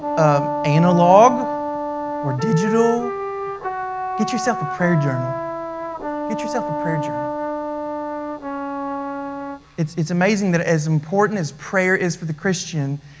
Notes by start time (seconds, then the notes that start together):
0.00 D4
2.38 A4
2.98 G4
3.63 F#4
4.79 E4
6.01 D4
8.40 C#4